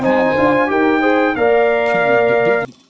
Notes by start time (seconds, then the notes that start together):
0.00 C4 D#4 C5 G#5
0.37 D4 F4
0.67 D#4 G4 A#4 G5
1.00 G#4 C5
1.35 A#3 A#4 D5 F5